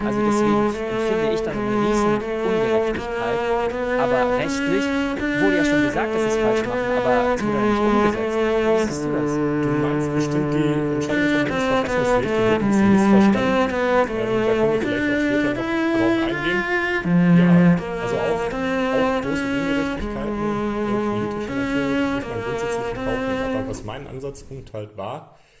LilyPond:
\new Staff \with { instrumentName = "cello" } { \time 4/4 \tempo 4 = 81 gis4 a4 gis4 a4 | ais4 b4 cis'4 d'4 | a4 b4 gis4 a4 | d2. d'8 c'8 |
b8 a8 g4 c'8 b8 a4 | d'4 e'4 f'4 f4 | ais4 c'4 cis'4 gis4~ | gis4 cis'4 ais4 c'4 | }